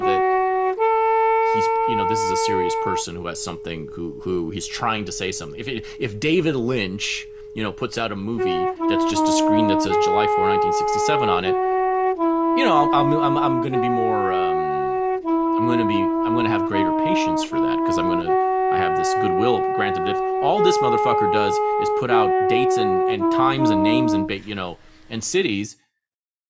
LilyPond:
\new Staff \with { instrumentName = "saxophone" } { \time 4/4 \tempo 4 = 79 fis'4 a'2. | gis'1~ | gis'2. fis'8 e'8 | dis'4 gis'2 fis'4 |
e'2 fis'2 | e'2 dis'4 e'4 | fis'2. gis'4~ | gis'4 fis'4. e'8 dis'4 | }